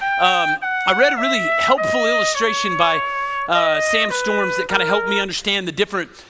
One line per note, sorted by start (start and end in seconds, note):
0.00 0.58 G5
0.61 1.17 F#5
1.17 1.75 E5
1.77 2.34 D#5
2.34 3.50 C#5
3.53 4.10 D#5
4.10 4.68 B4
4.69 5.27 A#4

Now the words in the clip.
Um, I read a really helpful illustration by uh, Sam Storms that kind of helped me understand the different